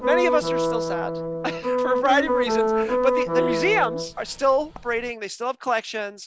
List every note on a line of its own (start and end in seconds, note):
0.00 0.40 B3
0.40 1.61 E3
1.61 2.02 B3
2.04 2.25 C#4
2.25 2.45 B3
2.45 2.86 A3
2.87 3.25 B3
3.25 4.08 E3